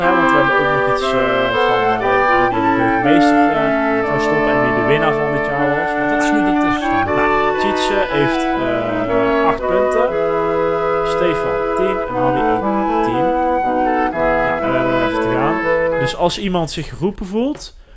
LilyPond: <<
  \new Staff \with { instrumentName = "flute" } { \time 4/4 \tempo 4 = 119 c''4 d''4 e''4 fis''4 | g''4 a''8 g''8 f''4 e''4 | d''2. fis''4~ | fis''4. g''8 a''2 |
gis''8 fis''8 e''2 dis''4 | e''1 | fis''4 gis''4 fis''2 | e''2 cis''4 b'4 | }
  \new Staff \with { instrumentName = "oboe" } { \time 4/4 g'2 c''2 | d''4 a'2.~ | a'1~ | a'4 d''8 cis''8 d''4 b'4~ |
b'2 cis''4 b'4~ | b'1~ | b'2.~ b'8 a'8 | gis'4 b'4. a'4 gis'8 | }
  \new Staff \with { instrumentName = "clarinet" } { \time 4/4 e'4 g'2 a'4 | g'8 f'8 e'4 d'4 cis'4 | a2. d'4~ | d'4. e'8 fis'2 |
e'4. dis'8 cis'4 fis'4 | gis'1 | dis'4 e'2 dis'4 | b4 e'2. | }
  \new Staff \with { instrumentName = "bassoon" } { \time 4/4 c'4 b4 c'4 b8 a8 | b4 cis'4 d'4 a4 | d2. d'4~ | d'2 d4 dis'4 |
e'4 gis4 ais4 b4 | e2. e'4 | b8 a8 g8 a8 b4 b,4 | e4 gis4 a4 e4 | }
>>